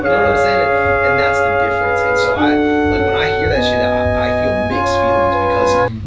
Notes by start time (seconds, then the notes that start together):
0.00 C#4 G#4 C#5 F5
1.80 B4
2.36 D4 F#4 A4 F#5
2.96 C#4
3.53 B3 D#5 G#5
4.70 C#4 F4 C#5
5.32 B4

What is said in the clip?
You know what I'm saying? And, yeah. and that's the difference. And so I like when I hear that shit, I, I feel mixed feelings because Mhm.